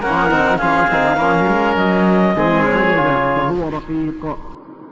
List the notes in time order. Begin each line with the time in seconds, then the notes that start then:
0.00 A#3 C#4 A#4 F#5
0.30 C4 D#4
0.57 C#4 F4 G#4 F5
0.87 C4 D#4
1.16 A#3 C#4 A#4
1.47 G#3
1.76 F#3 D#5
2.35 G#3 C4 G#4
2.66 C#5
2.96 C#3 F4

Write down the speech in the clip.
قال عشرة دراهم ثم عجز فهو رقيق.